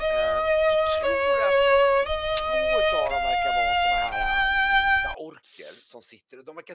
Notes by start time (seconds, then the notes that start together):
0.00 D#5
1.03 C#5
2.05 D#5
3.09 F5
4.11 G5